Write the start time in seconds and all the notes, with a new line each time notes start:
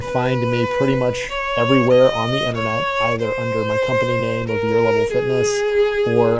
0.00 B4
1.28 C#5
1.90 D#5
2.54 C#5
3.19 C5
4.47 A#4
5.09 G#4